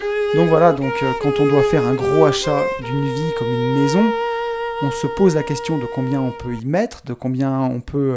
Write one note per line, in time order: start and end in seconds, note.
0.00 0.78 G#4
0.81 1.20 A#4
1.20 1.99 G#4
1.99 2.39 G4
2.42 2.81 C5
2.81 6.59 A#4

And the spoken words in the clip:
Donc voilà, donc euh, quand on doit faire un gros achat d'une vie comme une maison, on se pose la question de combien on peut y mettre, de combien on peut,